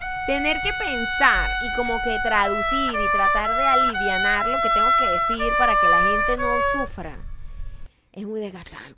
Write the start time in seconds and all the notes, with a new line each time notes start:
0.00 F#5
2.43 E5
2.93 D5
3.43 E5
3.93 F#5
4.38 E5
5.39 D5
6.37 C#5